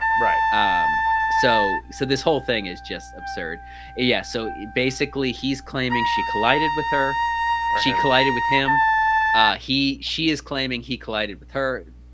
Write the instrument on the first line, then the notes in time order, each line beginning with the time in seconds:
trumpet
0.00 A5
1.81 G5
5.89 A#5
8.64 A5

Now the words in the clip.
Right. Um, so so this whole thing is just absurd. Yeah. So basically, he's claiming she collided with her. Or she him. collided with him. Uh, he she is claiming he collided with her.